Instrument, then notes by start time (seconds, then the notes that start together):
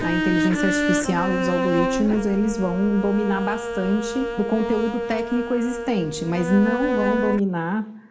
cello
0.00 D#4
0.54 D4
1.03 C4
2.14 A#3
6.33 B3